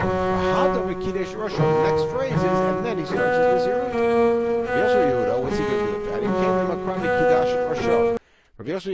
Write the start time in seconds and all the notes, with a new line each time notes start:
0.00 F#3
1.58 D#3
2.34 F#3
3.15 B3
3.91 A#3
4.65 B3
5.48 G#3
6.26 F#3
7.00 B3
7.80 A#3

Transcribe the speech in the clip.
The next phrase is, and then he starts his Nazirut. Rabbi Yosef Yehuda, what's he going to do with that? Rabbi Yosef